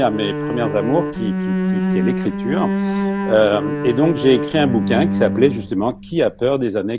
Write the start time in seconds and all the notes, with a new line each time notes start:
0.00 D3
1.15 F#3
2.28 G3
3.39 D3
4.53 G2